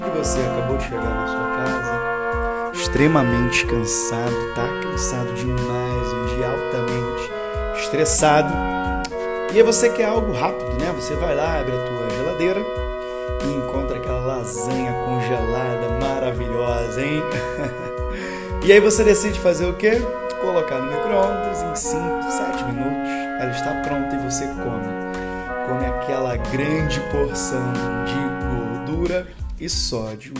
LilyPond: <<
  \new Staff \with { instrumentName = "flute" } { \time 4/4 \tempo 4 = 66 f'4 c''4 cis''4 c''4 | cis''2 dis''2 | e''4 fis''4 e''8 dis''4.~ | dis''1 |
fis''4 e''4 dis''2 | cis''2 dis''4 f''4 | fis''4 f''2 ais'4 | dis''4 cis''8 b'8 ais'2 | }
  \new Staff \with { instrumentName = "oboe" } { \time 4/4 c'4 f'2 a'4 | ais'2 b'2~ | b'4 ais'4 cis''8 ais'8 b'4~ | b'1 |
cis''2 b'2 | ais'2 b'2 | ais'4 gis'2 fis'4~ | fis'4 gis'4 fis'2 | }
  \new Staff \with { instrumentName = "clarinet" } { \time 4/4 a4 c'4 ais4 f'4~ | f'4 fis'2. | gis'4 cis'4 fis'2~ | fis'1~ |
fis'1~ | fis'2. gis'4 | cis'1 | b4 gis4 cis'2 | }
  \new Staff \with { instrumentName = "bassoon" } { \time 4/4 f4 a4 ais4 f4 | ais4 fis4 b4 ais4 | gis4 fis4 ais8 fis8 b4~ | b1 |
ais2 b2 | fis2 b4 ais8 gis8 | ais8 c'8 cis'4 cis4 fis4 | b4 f4 fis2 | }
>>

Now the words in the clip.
que você acabou de chegar na sua casa, extremamente cansado, tá cansado demais, um dia altamente estressado. E aí você quer algo rápido, né? Você vai lá, abre a tua geladeira e encontra aquela lasanha congelada maravilhosa, hein? e aí você decide fazer o quê? Colocar no micro-ondas em 5, 7 minutos. Ela está pronta e você come. Come aquela grande porção de gordura e sódio,